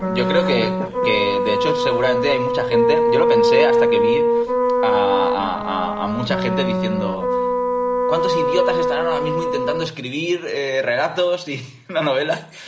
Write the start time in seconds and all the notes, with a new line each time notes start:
0.00 F#3
0.92 B3
2.69 A#3
4.45 B3
5.39 G#3
6.27 F#3
7.18 B3